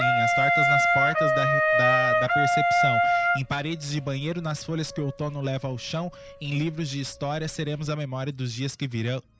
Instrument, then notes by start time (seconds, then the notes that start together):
trumpet
0.00 F5
1.14 D#5
2.28 F5
3.40 C#5